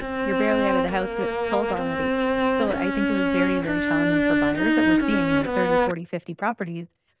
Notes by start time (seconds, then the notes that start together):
0.00 C4
0.88 A#3
1.77 C4
2.72 C#4
3.65 D4
4.55 D#4
5.00 C#4
5.45 B3